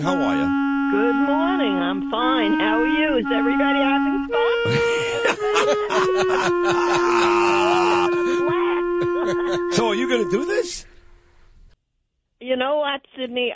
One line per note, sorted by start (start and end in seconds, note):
0.00 2.14 C#4
2.17 3.21 D#4
3.21 4.28 C#4
4.28 5.35 A#4
5.36 5.89 G#4
5.89 6.42 F#4
6.42 10.70 F4